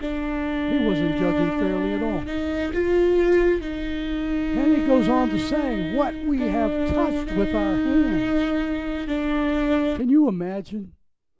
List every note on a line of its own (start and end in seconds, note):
0.00 2.26 D4
2.26 2.71 D#4
2.73 3.61 F4
3.61 6.33 D#4
6.38 7.26 D4
7.26 9.07 D#4
9.07 9.98 D4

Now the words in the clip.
He wasn't judging fairly at all. And he goes on to say, What we have touched with our hands. Can you imagine